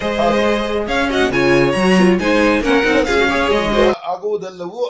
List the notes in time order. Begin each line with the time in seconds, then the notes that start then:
0.00 G#3 G#4 C5 D#5
0.86 C#4 C#5 F5
1.09 F#4 D#5 F#5
1.30 C#3 F4 C#5 G#5
1.71 F#3 A#5
1.79 F#4
1.98 F4
2.19 G#3 D#4 C5 G#5
2.60 A#3 C#4 A#4 F#5
2.83 C4 D#4
3.04 C#4 F4 G#4 F5
3.17 F#4
3.27 G#4 C#5
3.50 G#3 D#5
3.72 F#4 C5